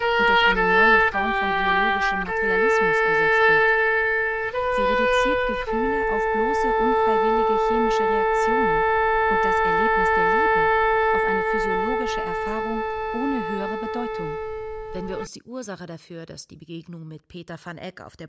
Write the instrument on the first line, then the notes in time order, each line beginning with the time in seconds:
oboe
0.00 A#4
0.55 A4
1.12 G4
2.27 A4
4.53 B4
5.67 A4